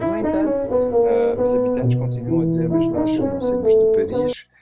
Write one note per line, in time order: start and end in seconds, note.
0.00 0.22 E4
0.23 0.44 D#4
0.44 0.67 C#4
0.70 0.91 B3
0.91 1.37 A#3
1.37 1.82 B3
1.82 2.27 B2
2.27 2.70 E3
2.70 2.93 E4
2.95 3.17 D#4
3.20 3.40 C#4
3.40 3.62 B3
3.62 4.08 A3
4.12 4.33 B3